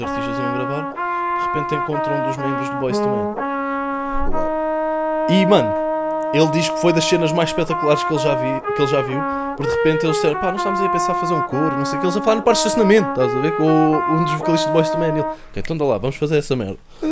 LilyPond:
\new Staff \with { instrumentName = "trombone" } { \time 4/4 \tempo 4 = 125 cis'2 f'2 | dis'4 cis'4 gis4 cis'4~ | cis'4 dis'2.~ | dis'1 |
f'4 dis'4 gis'4 cis'4 | ais'4 gis'8 fis'8 f'2 | cis'2 dis'4 cis'8 gis'8~ | gis'8 fis'8 f'4 dis'2 | }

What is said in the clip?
artistas iam gravar, de repente encontram um dos membros do Boys to Men. Uau. E mano, ele diz que foi das cenas mais espetaculares que ele já, vi, que ele já viu, porque de repente eles disseram, pá, nós estamos aí a pensar fazer um coro, e não sei o que, eles a falar no parque de estacionamento, estás a ver, com um dos vocalistas de Boys to Men, e ele, ok, então dá lá, vamos fazer essa merda.